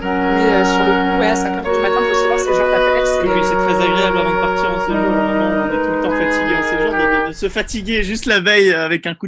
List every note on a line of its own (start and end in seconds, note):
0.00 1.63 F#3
0.00 1.64 C#4
0.00 1.62 A#4
0.00 1.63 F#5
1.63 2.45 A#3
1.63 4.86 F#4
1.63 2.44 C#5
1.63 2.45 C#5
2.45 3.24 B3
2.45 3.26 B4
2.45 3.26 D#5
3.24 4.86 F#3
3.24 6.09 A#4
3.24 4.89 C#5
4.86 5.68 G3
4.86 7.29 D#4
4.86 5.69 D#5
5.69 6.50 G#3
5.69 6.47 B4
6.09 6.91 G#4
6.47 7.32 D#3
6.47 7.28 A#4
6.91 7.31 G4